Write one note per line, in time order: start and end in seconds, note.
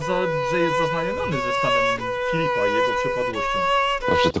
0.00 1.31 B4
1.31 1.98 C#5
1.99 3.33 B4
3.33 4.00 C#5
4.00 4.31 B4